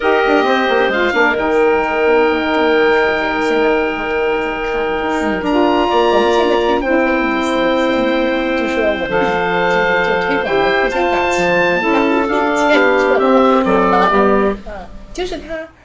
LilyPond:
<<
  \new Staff \with { instrumentName = "oboe" } { \time 4/4 \tempo 4 = 132 dis''2 f''4 g''4~ | g''1~ | g''1 | ais''2. g''4~ |
g''1 | f''2. g''4 | a''2. f''4~ | f''4 e''4 d''2 | }
  \new Staff \with { instrumentName = "clarinet" } { \time 4/4 ais'4 c''4. ais'4.~ | ais'1~ | ais'1~ | ais'4 d''2 c''4~ |
c''1~ | c''1~ | c''2 a'2 | g'2 a'4 g'4 | }
  \new Staff \with { instrumentName = "saxophone" } { \time 4/4 g'2 f'8 d'8 dis'4~ | dis'1~ | dis'1 | f'2. e'4~ |
e'1 | a'2. g'4 | f'2 e'4 d'4~ | d'4 c'2 b4 | }
  \new Staff \with { instrumentName = "bassoon" } { \time 4/4 dis'8 d'8 c'8 ais8 gis8 ais8 dis4~ | dis1~ | dis2. dis'4 | d'4 ais2 c'4~ |
c'1 | f2. e'4 | f'4 f4 cis'4 d'4 | b4 c'4 fis4 g4 | }
>>